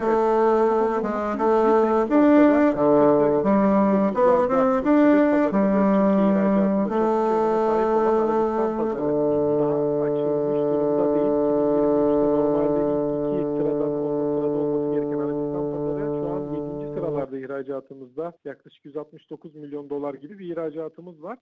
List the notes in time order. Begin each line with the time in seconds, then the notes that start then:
0.00 A3
1.02 G#3
1.37 A3
2.09 D4
2.75 D3
3.43 G3
4.14 B3
4.48 C4
4.83 D4
5.51 G3
6.88 A3
8.96 D3